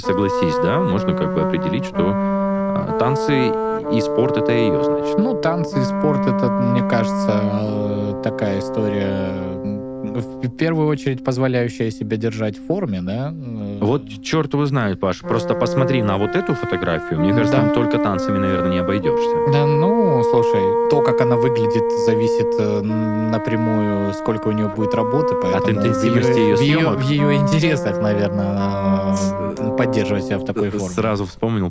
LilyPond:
\new Staff \with { instrumentName = "bassoon" } { \time 4/4 \tempo 4 = 63 b4 fis4 g4 a4 | d2 g2 | c2. c'4~ | c'1 |
f4 f'4 d'4 c'4 | ais1 | dis'2 b4 c'8 ais8 | gis8 g8 f4 g4 c4 | }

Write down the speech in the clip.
согласись, да, можно как бы определить, что танцы и спорт это ее, значит. Ну, танцы и спорт, это, мне кажется, э, такая история, в первую очередь позволяющая себя держать в форме, да? Э, Вот черт его знает, Паш. Просто посмотри на вот эту фотографию. Мне кажется, Да. там только танцами, наверное, не обойдешься. Да, ну, слушай, то, как она выглядит, зависит э, напрямую, сколько у нее будет работы, поэтому в интенсивности ее в ее, съемок. в ее интересах, наверное, э, поддерживать себя в такой форме. Сразу вспомнил,